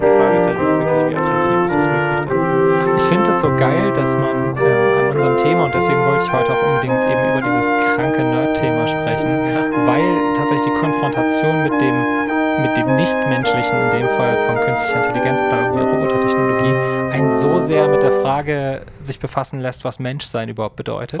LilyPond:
<<
  \new Staff \with { instrumentName = "trumpet" } { \time 4/4 \tempo 4 = 105 g'2 a'4 ais'4 | g'4 a'4 g'2 | d''4 f''2 g''4 | gis''4 f''4 g''2~ |
g''4 gis''8 ais''4. gis''8 g''8~ | g''8 gis''4 g''4 gis''4 f''8~ | f''8 g''4 f''4 g''4 dis''8~ | dis''2. d''4 | }
  \new Staff \with { instrumentName = "horn" } { \time 4/4 d'4 dis'4 f'2 | g'4. f'8 e'2 | g'4 f'4 a'4 ais'4 | c''4 ais'2.~ |
ais'1~ | ais'2~ ais'8 c''4 ais'8~ | ais'2 gis'8 g'4.~ | g'2 fis'4 g'4 | }
  \new Staff \with { instrumentName = "trombone" } { \time 4/4 ais4 c'8 b8 c'4 d'4 | c'1 | ais4 c'4 f'2 | dis'4 f'4 dis'2~ |
dis'4 f'2~ f'8 dis'8~ | dis'8 f'4 dis'2 d'8~ | d'8 dis'4. d'2 | c'2 a4 b4 | }
  \new Staff \with { instrumentName = "tuba" } { \time 4/4 g8 f8 dis4. f8 d4 | e4 f4 c2 | g4 a4 f4 ais4 | c'4 d'4 dis'4 dis4 |
dis'4 d'2~ d'8 dis'8~ | dis'8 d'4 dis'4 c'4 ais8 | gis8 g8 gis8 ais4 b4 c'8~ | c'4 c4 c'4 g4 | }
>>